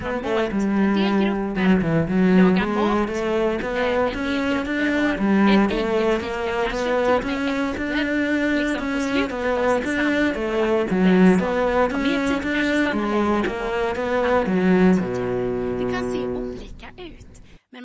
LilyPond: \new Staff \with { instrumentName = "cello" } { \time 4/4 \tempo 4 = 116 b8 a8 g2 fis8 e8 | fis4 gis4 a4 b4 | cis'4 d'4 g4 a4 | ais4 b4 cis'4 d'4~ |
d'4 cis'4 b4 d'4 | a4 fis4 b4 cis'4 | d'4 gis4 ais4 b4 | fis4 b,2. | }